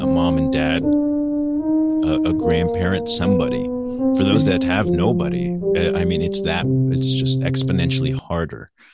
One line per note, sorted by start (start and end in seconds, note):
0.00 0.80 C4
0.83 1.59 D4
1.59 2.39 D#4
2.41 3.21 A#3
3.23 3.98 B3
3.98 4.78 C4
4.83 5.61 F3
5.61 6.61 G3
6.62 8.19 C3